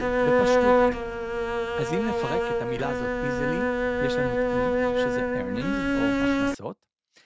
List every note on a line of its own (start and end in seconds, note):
0.00 0.92 B3
0.92 2.80 A#3
2.80 5.60 B3
5.60 6.54 C#4